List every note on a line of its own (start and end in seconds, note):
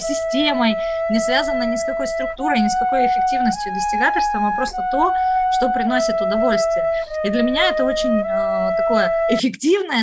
0.00 2.35 E5
2.36 3.52 F#5
3.52 4.70 G#5
4.71 5.87 F#5
5.87 7.04 E5
7.06 8.22 D#5
8.22 9.40 E5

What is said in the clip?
системой, не связано ни с какой структурой, ни с какой эффективностью достигаторством, а просто то, что приносит удовольствие. И для меня это очень э, такое эффективное